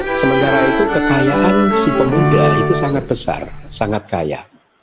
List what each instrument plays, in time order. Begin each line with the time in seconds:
0.00 double bass E4, cello G4, saxophone B4, oboe G5
0.45 double bass C#4, cello E4, saxophone A4
0.86 double bass D4, cello D4, oboe F#5
1.25 double bass G3, saxophone B4, oboe E5
1.67 double bass A3, cello C#4, saxophone A4
1.89 saxophone G4
2.09 double bass D3, cello A3, saxophone F#4, oboe D5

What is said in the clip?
sementara itu kekayaan si pemuda itu sangat besar, sangat kaya.